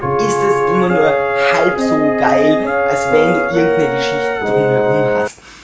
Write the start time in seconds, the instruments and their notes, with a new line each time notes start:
0.00 tuba C#3, trombone F4, horn G#4, trumpet C#5
0.87 tuba C#4, trombone G#4, horn C#5, trumpet F5
1.76 tuba C4, horn D#5, trumpet D#5
2.62 tuba C#4, horn C#5, trumpet F5
3.10 tuba B3
3.51 tuba A#3, trombone A#4, trumpet F#5
4.40 tuba G#3, trombone D#4, horn C5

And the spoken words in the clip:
ist es immer nur halb so geil, als wenn du irgendeine Geschichte drumherum hast.